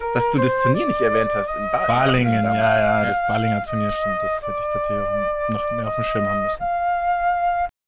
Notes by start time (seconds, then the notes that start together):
0.00 A#4
0.37 C5
0.73 D5
1.46 D#5
2.23 F5
3.66 D#5
4.41 D5
5.83 D#5
6.59 F5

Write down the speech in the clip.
Dass du das Turnier nicht erwähnt hast in ba Balingen, damals. ja, ja, das Balinger Turnier stimmt. Das hätte ich tatsächlich auch noch mehr auf dem Schirm haben müssen.